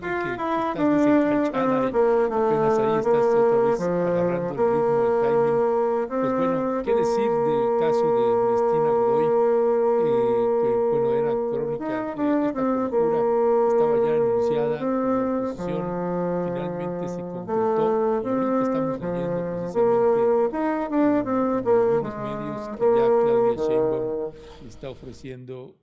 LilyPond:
\new Staff \with { instrumentName = "bassoon" } { \time 4/4 \tempo 4 = 79 f'8 e'8 d'4 c'8 ais8 a4 | ais4 f4 ais2 | c'4 ais2.~ | ais2.~ ais8 dis'8 |
d'8 c'8 ais2~ ais8 c'8~ | c'8 f2~ f8 a4 | c'4 f4 ais4 dis'8 d'8 | c'8 ais8 gis4 ais4 dis4 | }